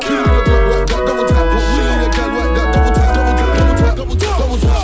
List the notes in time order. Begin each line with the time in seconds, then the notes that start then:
0.00 C#4 G#4 C#5 E5
0.26 B3
0.44 A#3 G4
0.89 B3 F#4 B4 D#5
1.32 E3 E4 G#5
1.74 E4
1.94 D#4
2.16 C#4 C#5
2.39 B3
2.61 A3 F#5
3.03 G#3 D#4 B4
3.45 C#4 E4 E5
3.70 A#4